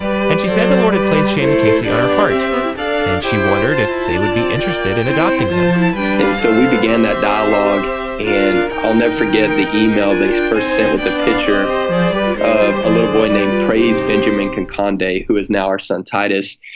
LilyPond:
<<
  \new Staff \with { instrumentName = "violin" } { \time 4/4 \tempo 4 = 131 d''2. c''4 | d''4 e''4 f''4 g''4 | a''2 g''2 | a''4 g''8 f''4. e''4~ |
e''2 f''4 g''4~ | g''2 gis''8 g''8 gis''4 | g''8 f''8 dis''4 d''4 c''4 | d''2 c''2 | }
  \new Staff \with { instrumentName = "violin" } { \time 4/4 b'4 c''4 b'4 a'4 | g'2 d''4 c''4~ | c''4 d''2 c''4~ | c''4 b'4 c''2~ |
c''2 ais'2~ | ais'2. c''4 | d''4. c''4 b'8 c''4~ | c''4 b'4 g'2 | }
  \new Staff \with { instrumentName = "viola" } { \time 4/4 g'4 a'4 g'4 e'4 | d'4 c'8 b16 e'16 a'4 g'4 | f'2. e'4 | f'8 e'8 d'4 a'4 g'4~ |
g'2 f'4 dis'4~ | dis'2 f'4 dis'4 | d'4 g'4 gis'8 g'16 f'16 dis'8 f'16 g'16 | gis'4 g'8 f'8 dis'2 | }
  \new Staff \with { instrumentName = "cello" } { \time 4/4 g4 fis4 g4 a4 | b4 c'4 d'4 e'4 | f'8 e'8 d'8 c'8 ais4 c'4 | f4 g4 a8 b8 c'4~ |
c'2 d'4 dis'4 | dis4 dis'4 d'4 c'4 | b4 c'4 f8 g8 gis8 g8 | f8 d8 g4 c2 | }
>>